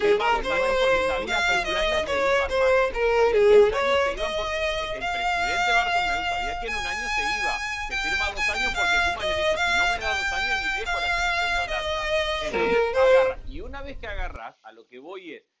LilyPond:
\new Staff \with { instrumentName = "violin" } { \time 4/4 \tempo 4 = 144 gis'8 ais'8 c''2 f''4 | dis''4 cis''4 c''4 ais'4 | gis'4 cis''4 dis''2 | f''1 |
gis''2. g''4 | gis''8 g''8 f''4 dis''4 f''4 | g''2 f''2 | dis''2 ais'4 c''4 | }